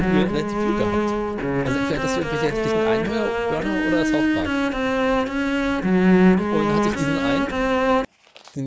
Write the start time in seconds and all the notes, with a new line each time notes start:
0.00 F#3
0.26 G#3
1.41 C#3
1.66 C#4
1.96 C4
2.22 A#3
2.50 A3
3.06 A#3
3.62 D#4
4.45 C#4
4.72 C4
5.27 C#4
5.83 F#3
6.38 G#3
6.94 C#4
7.50 C4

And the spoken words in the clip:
früher relativ viele gehabt. Also entweder hattest du irgendwelche hässlichen Einhörner oder South Park. Und hatte ich diesen einen, den